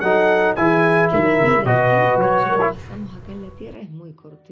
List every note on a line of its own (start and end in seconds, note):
0.00 0.56 F#3
0.00 0.57 D#4
0.00 0.56 A4
0.00 0.54 F#5
0.55 1.11 E3
0.55 1.65 E4
0.55 1.11 G#4
0.55 1.09 G#5
1.11 1.39 D#3
1.11 1.66 A#4
1.11 1.65 E5
1.39 1.64 C#3
1.64 2.17 B2
1.64 2.60 F#4
1.64 2.47 B4
1.64 2.19 D#5
2.17 2.71 F#3
2.17 2.74 C#5
2.48 2.75 A#4
2.60 2.74 E4